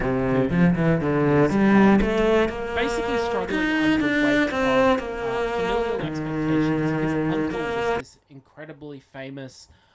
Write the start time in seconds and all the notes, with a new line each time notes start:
0.00 C3
0.50 F3
0.75 E3
1.00 D3
1.50 G3
2.01 A3
2.48 A#3
3.50 D#4
4.00 D4
4.50 C4
4.98 A#3
6.01 D#3
7.50 A#3